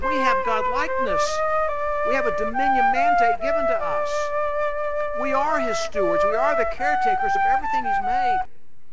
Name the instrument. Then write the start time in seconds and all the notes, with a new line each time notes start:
flute
0.01 C5
0.43 B4
0.86 C5
1.06 D5
1.26 D#5
1.68 D5
2.53 G5
2.94 F5
3.39 E5
3.79 D5
5.47 E5
5.94 D5
6.31 E5
6.77 F#5
7.18 G5
7.62 A5
7.83 G5
8.01 F#5